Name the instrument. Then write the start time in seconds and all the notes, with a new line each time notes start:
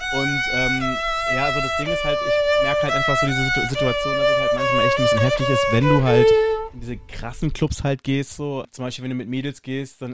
violin
0.00 F#5
0.80 E5
1.85 D5
2.88 E5
3.28 F#5
3.74 D5
4.58 C#5
4.97 D5
5.18 C#5
5.27 D5
5.39 C#5
5.81 B4
6.05 A4